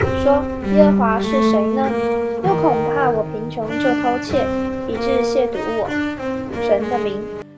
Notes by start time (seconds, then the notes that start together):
0.02 C4
0.62 G3
1.23 A3
1.86 A#3
2.44 D#3
3.68 D4
4.32 C4
4.95 A#3
5.54 D#4
5.87 D4
6.17 C4
6.54 A#3
6.81 G#3